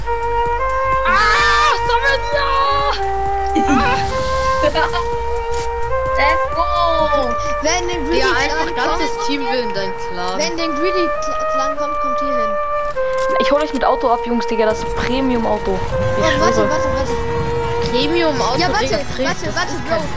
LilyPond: \new Staff \with { instrumentName = "flute" } { \time 4/4 \tempo 4 = 102 ais'4 c''4 ais'2~ | ais'8 gis'8 g'2 c''4 | ais'2 c''4 d''4~ | d''4 ais'2.~ |
ais'2 d''4 dis''4 | d''2 c''4 ais'4~ | ais'2. c''4~ | c''4 ais'2. | }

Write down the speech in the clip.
Ah, Samuel, Let's go. Wer in den Greedy Ja, Clan einfach ganzes kommt, Team will in dein Clan. wenn den Greedy Cl- Clan kommt, kommt hier hin. Ich hole euch mit Auto ab, Jungs, Digga, das Premium-Auto. Ich warte, schwöre. warte, warte. Premium-Auto, Ja, warte, Digga, warte, Premium. warte, Bro.